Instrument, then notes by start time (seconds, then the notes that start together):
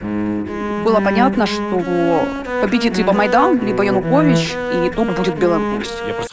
cello
0.01 G#2
0.47 G#3
0.88 G3
1.35 G#3
1.80 C#4
2.45 B3
2.69 A#3
2.91 F#3
3.12 B3
3.57 B2
4.02 E3
4.48 B3
4.93 A#3
5.36 G#3
5.82 A#3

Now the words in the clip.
было понятно, что победит либо Майдан, либо Янукович, и тут будет Беларусь. Я просто